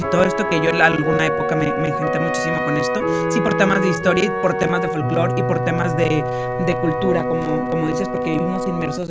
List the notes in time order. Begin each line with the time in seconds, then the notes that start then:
0.00 C#4 E4 G#4 C#5
0.49 B3
1.00 A#3 F#4 C#5
1.99 B3 D#5
2.47 B4
2.99 E3 G#4 C#5
4.00 F#3 F#4 A#4
4.98 B2 B4 D#5
7.02 B3